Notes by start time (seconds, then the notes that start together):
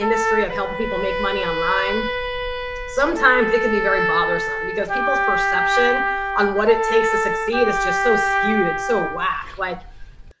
0.00 A4
0.48 B4
3.14 A4
4.88 G4
6.65 A4
7.51 G4